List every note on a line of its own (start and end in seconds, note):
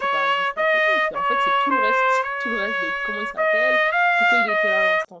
0.00 0.55 C#5
0.56 1.12 D#5
1.14 1.70 C#5
1.70 2.23 C5
2.23 3.35 C#5
3.36 3.92 D#5
3.92 4.47 F5
4.47 5.03 D#5